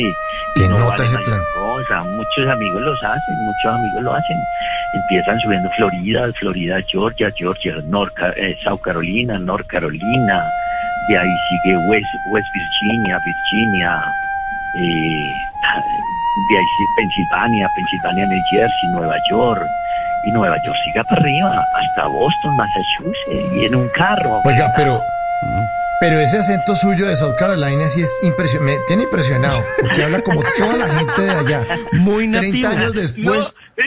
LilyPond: \new Staff \with { instrumentName = "flute" } { \time 4/4 \tempo 4 = 60 dis''4 d''4 dis''4 fis''4 | f''2 dis''2~ | dis''2 f''2 | g''2.~ g''8 gis''8 |
ais''4 gis''4 fis''4 f''4~ | f''4 fis''4 gis''4 cis''4 | fis''4 f''2 dis''8 cis''8 | c''2 ais'2 | }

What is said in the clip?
Y Qué no nota vale ese mayor plan. cosa. Muchos amigos los hacen, muchos amigos lo hacen. Empiezan subiendo Florida, Florida, Georgia, Georgia, North, eh, South Carolina, North Carolina. De ahí sigue West, West Virginia, Virginia. eh, de ahí sí, Pensilvania, Pensilvania, New Jersey, Nueva York. Y Nueva York siga para arriba, hasta Boston, Massachusetts, y en un carro. Oiga, pero, pero ese acento suyo de South Carolina sí es impresionante, me tiene impresionado, porque habla como toda la gente de allá. Muy 30 nativo. años después,